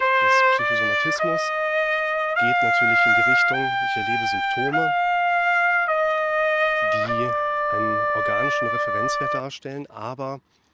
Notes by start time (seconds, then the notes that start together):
0.00 C5
0.58 D5
1.18 D#5
2.35 F5
3.53 G5
4.72 F5
5.87 D#5
7.07 D5